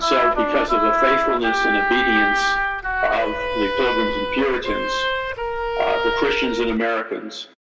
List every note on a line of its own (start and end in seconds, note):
0.00 0.34 E4
0.34 0.68 D4
0.68 1.39 E4
1.42 2.82 G4
2.82 3.18 F#4
3.19 4.61 B4
4.63 5.34 C5
5.36 6.77 A#4